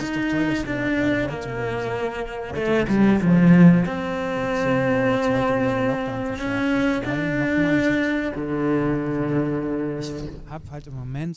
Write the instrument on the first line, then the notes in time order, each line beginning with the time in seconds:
cello
0.00 D#4
0.66 D4
1.29 A#3
2.54 A3
2.88 G3
3.21 F3
3.85 C4
6.38 C#4
7.04 D4
8.35 D3